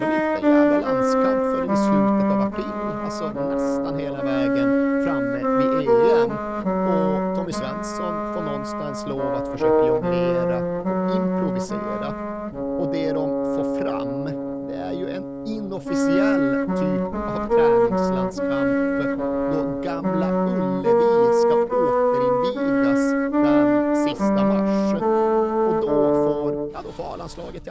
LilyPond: \new Staff \with { instrumentName = "bassoon" } { \time 4/4 \tempo 4 = 72 dis'8 d'8 c'4 g4 gis4 | cis4 cis'4. c'8 ais8 gis8 | fis4 gis2 cis8 dis8 | f4 fis4 gis4 cis4~ |
cis2. cis'4 | fis8 gis8 ais8 fis8 cis'4 cis4 | fis4 ais4 b4 cis'4 | d'4 g4 a4 d4 | }